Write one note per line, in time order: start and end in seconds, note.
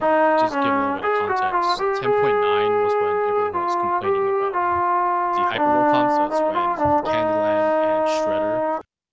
0.00 0.51 D#4
0.51 1.01 C#4
1.02 1.27 G#4
1.27 1.52 F#4
1.52 1.77 F4
1.79 2.04 G4
2.04 3.53 G#4
3.53 4.03 F4
4.03 4.53 G4
4.53 5.54 F4
5.57 6.30 D4
6.30 6.54 D#4
6.54 6.77 F4
6.77 7.03 D4
7.05 8.81 D#4